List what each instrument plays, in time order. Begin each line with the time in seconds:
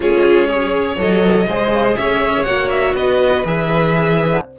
0.00 cello C#4, viola F4, violin G#4 C#5
0.48 viola G#4, violin C#5
0.97 cello F#3, viola A4, violin D#5
1.47 cello G#3, viola G#4, violin C5
1.96 cello C#4, violin C#5 E5
2.43 cello A#3, viola F#4, violin F#5
2.69 violin E5
2.94 cello B3, violin B4 D#5
3.44 cello E3, viola G#4, violin E5